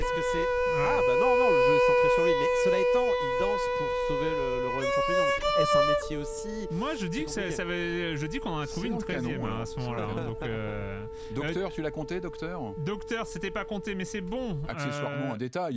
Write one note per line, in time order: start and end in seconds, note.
0.01 4.80 B4
4.80 5.40 C#5
5.41 6.01 D5
6.01 14.71 A4